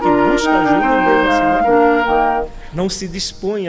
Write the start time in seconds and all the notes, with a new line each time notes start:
0.00 D4 F4 A#4 A#5
0.41 D#4 G5
0.63 D4
0.81 C4 C5
1.04 A#3
1.25 G#3 F5
1.64 A#3 D4 A#4
2.04 D#3 A#3 G5